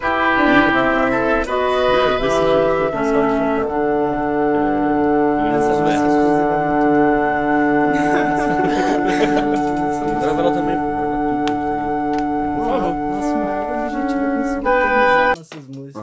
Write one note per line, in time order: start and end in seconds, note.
0.00 0.36 E4
0.00 1.47 E4
0.00 1.11 G4
0.00 0.73 B4
0.36 0.72 D4
0.72 1.45 C4
0.72 1.46 E5
1.11 1.46 A4
1.46 2.19 B3
1.46 2.19 F#4
1.46 2.91 B4
1.46 2.18 D#5
2.18 2.92 E3
2.18 2.91 G4
2.18 3.65 E5
2.91 3.65 A3
2.91 3.65 C#4
2.91 14.61 A4
3.66 13.18 D3
3.66 15.34 D4
3.66 14.63 F#5
13.18 13.91 D4
13.91 14.62 C#4
14.62 15.34 B3
14.62 15.34 B4
14.62 15.34 G5